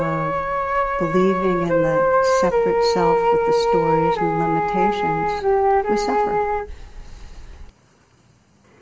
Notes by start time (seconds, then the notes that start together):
0.00 C#5
1.68 C5
2.51 A#4
4.16 G#4
5.41 G4
5.83 G#4